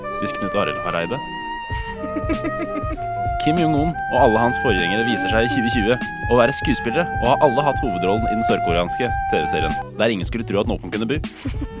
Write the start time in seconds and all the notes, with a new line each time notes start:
0.02 D5
0.96 A#5
1.95 D#5
2.95 F5
3.93 G5
5.87 G#5
6.88 G5
7.84 F5
8.85 G5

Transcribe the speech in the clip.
hvis Knut Arild Hareide Kim Jong-un og alle hans forgjengere viser seg i 2020 å være skuespillere, og har alle hatt hovedrollen i den sørkoreanske TV-serien, der ingen skulle tro at noen kunne bo.